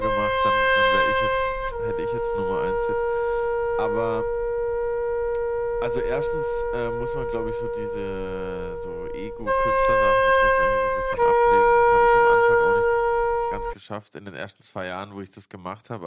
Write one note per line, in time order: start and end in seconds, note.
0.00 1.71 C5
1.71 9.43 A#4
9.46 11.17 C5
11.17 13.73 A#4